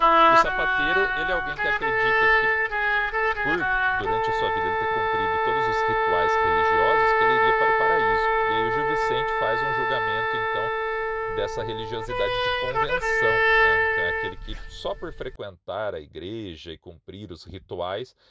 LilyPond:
\new Staff \with { instrumentName = "oboe" } { \time 4/4 \tempo 4 = 134 e'4 fis'2~ fis'8 gis'8 | a'2 gis'4 a'8 gis'8 | fis'4 a'2.~ | a'1~ |
a'1~ | a'1~ | a'2. b'4~ | b'8 a'16 b'16 a'2. | }